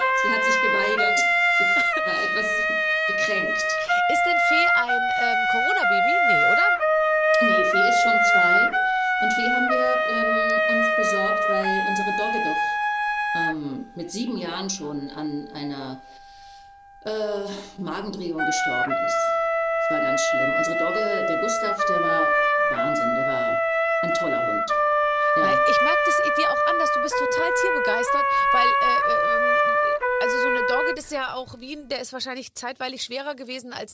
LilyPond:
\new Staff \with { instrumentName = "trumpet" } { \time 4/4 \tempo 4 = 62 c''4 f''4 dis''2 | f''4 fis''4 f''4 dis''4 | f''4 fis''4 dis''2 | gis''2 g''2~ |
g''2. fis''8 e''8~ | e''2~ e''8 d''4 e''8~ | e''4. d''2~ d''8 | b'4 cis''4 d''4 b'4 | }